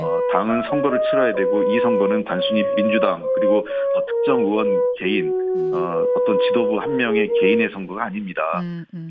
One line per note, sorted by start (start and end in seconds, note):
0.00 0.45 B4
0.47 0.67 E5
0.67 0.89 C#5
0.89 1.33 D#5
1.33 2.24 B4
2.26 3.17 C#5
3.20 3.65 C5
3.66 4.07 C#5
4.07 4.52 A#4
4.53 4.99 B4
5.00 5.89 F#4
5.89 6.80 B4
6.81 7.04 A#4
7.05 7.27 G#4
7.27 7.73 A#4